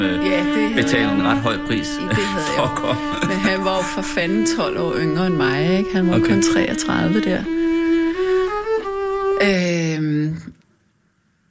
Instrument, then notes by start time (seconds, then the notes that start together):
viola
0.00 D4
0.71 C#4
1.41 D4
4.24 E4
4.60 F#4
6.01 E4
6.67 D#4
7.45 E4
8.14 F#4
8.47 G#4
8.64 A4
8.83 G4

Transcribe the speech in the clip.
øh, ja, det betalt en ret høj pris I det havde for at komme. Men han var jo for fanden 12 år yngre end mig, ikke? Han var Okay. kun 33 der. Øhm,